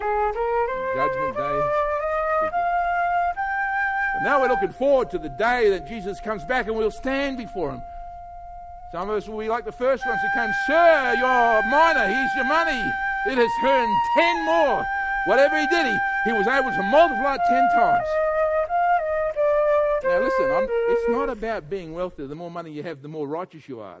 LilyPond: \new Staff \with { instrumentName = "flute" } { \time 4/4 \tempo 4 = 90 gis'8 ais'8 c''4 d''4 dis''8. f''16~ | f''4 g''2 f''4~ | f''1~ | f''2. g''4~ |
g''1 | ais''4. gis''8 g''2~ | g''2 f''4 dis''4 | f''8 dis''8 d''4 c''4 ais'4 | }